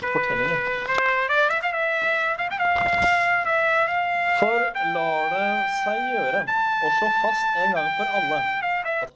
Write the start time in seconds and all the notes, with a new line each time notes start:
0.02 B4
0.87 C5
1.28 D5
1.49 E5
1.62 F5
1.72 E5
2.37 F5
2.50 G5
2.58 F5
3.45 E5
3.87 F5
4.74 G5
6.46 A5
7.75 G5
8.62 F5
8.84 E5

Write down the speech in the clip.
fortellingen. For lar det seg gjøre å slå fast en gang for alle at